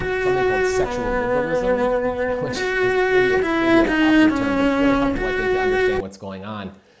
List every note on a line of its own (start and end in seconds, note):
0.00 0.84 F#4
0.84 2.55 B3
2.55 3.41 F#4
3.41 3.84 E4
3.87 4.29 D#4
4.29 5.15 C#4
5.17 6.00 F#4